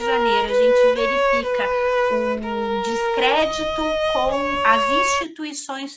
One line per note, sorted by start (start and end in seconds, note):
0.00 0.48 A#4
0.48 0.96 B4
0.96 1.42 C#5
1.42 2.38 B4
2.42 3.37 A#4
3.37 4.31 D#5
4.31 5.24 C#5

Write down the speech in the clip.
Janeiro a gente verifica um descrédito com as instituições